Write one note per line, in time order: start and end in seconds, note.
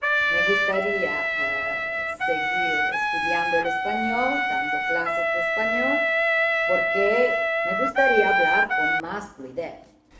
0.02 0.72 D5
0.72 2.17 E5
2.19 2.91 F#5
2.91 3.64 G#5
3.64 5.05 F#5
5.05 7.94 E5
7.94 8.66 G5
8.69 9.00 F#5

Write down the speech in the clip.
Me gustaría eh, seguir estudiando el español, dando clases de español, porque me gustaría hablar con más fluidez.